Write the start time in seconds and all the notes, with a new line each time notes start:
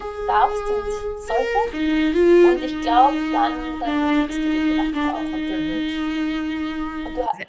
0.00 G#4
1.27 A#4
1.73 D#4
2.14 F4
2.56 D#4
3.85 D4
4.29 D#4
4.93 D4
5.14 D#4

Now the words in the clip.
darfst und solltest. Und ich glaube, dann, dann kriegst du die Kraft auch und den mhm. Mut. Und, du,